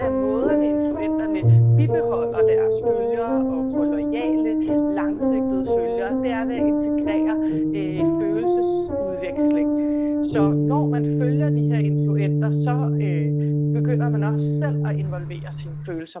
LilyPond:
\new Staff \with { instrumentName = "tuba" } { \time 4/4 \tempo 4 = 128 c'4 d'4 dis'4 ais,4 | ais4 a4 ais4 c'4 | d'4 dis'4 d'4 c'4 | ais4 c'4 d'4 dis'4 |
dis4 e'4 f'4 cis'4 | d'2 d2~ | d1~ | d1 | }